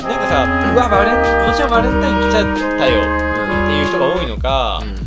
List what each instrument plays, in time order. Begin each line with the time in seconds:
0.00 bassoon C3, clarinet C4, oboe G#4, flute D#5
0.44 bassoon C#3
0.87 bassoon D#3, clarinet A#3, oboe G4
1.70 bassoon G3, clarinet D#4, oboe A#4, flute A#4
2.57 bassoon G#3, oboe G#4, flute C5
3.45 bassoon G3, clarinet F4, flute C#5
3.90 bassoon F3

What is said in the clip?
なんかさうわバレン今年はバレンタイン来ちゃったよ。うんうんっていう人が多いのか、